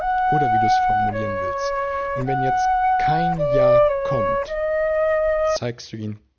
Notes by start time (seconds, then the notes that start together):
0.00 F#5
1.12 C#5
2.24 F#5
3.37 D5
3.88 C#5
4.46 D#5